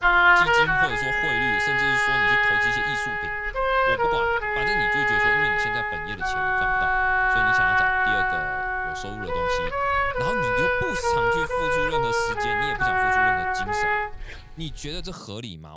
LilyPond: \new Staff \with { instrumentName = "oboe" } { \time 4/4 \tempo 4 = 136 f'4 ais'8 fis'8 gis'2~ | gis'1 | c''4 ais'4 gis'2~ | gis'2 fis'2~ |
fis'1~ | fis'4 b'4 cis''4 b'4~ | b'4 ais'4 b'4 ais'4 | gis'4 fis'2 gis'4 | }